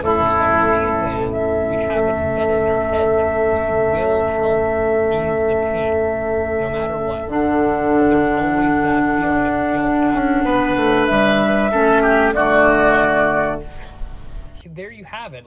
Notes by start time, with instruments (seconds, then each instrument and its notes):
0.00 bassoon A2, clarinet C#4, oboe E4, flute A4
1.29 oboe A4, flute E5
1.93 bassoon A3
7.27 bassoon D3, clarinet D4, flute F#5
9.20 bassoon D4
10.13 bassoon C#4
10.43 bassoon B3, oboe B4
10.76 bassoon A3
11.06 bassoon G3, flute E5
11.71 bassoon A3, clarinet C#4, oboe A4
12.02 oboe G4
12.33 bassoon D3, clarinet A3, oboe F#4, flute D5